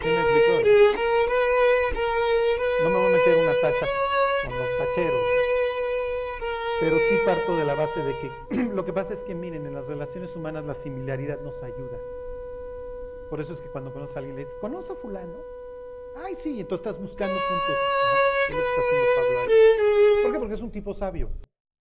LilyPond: \new Staff \with { instrumentName = "violin" } { \time 4/4 \tempo 4 = 94 ais'4 gis'8 ais'8 b'4 ais'4 | b'2 cis''4 b'4~ | b'2 ais'2~ | ais'4~ ais'16 b'2~ b'8.~ |
b'1~ | b'1~ | b'2. cis''4~ | cis''4 b'4. a'8 gis'4 | }